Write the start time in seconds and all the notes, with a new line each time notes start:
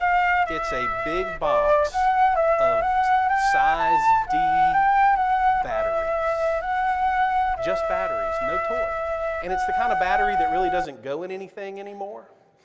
0.00 F5
0.45 E5
1.42 D5
1.91 F#5
2.35 E5
2.81 F#5
3.28 G5
3.78 A5
4.26 F#5
4.73 G5
5.16 F#5
5.69 E5
6.61 F#5
7.56 E5
9.46 F#5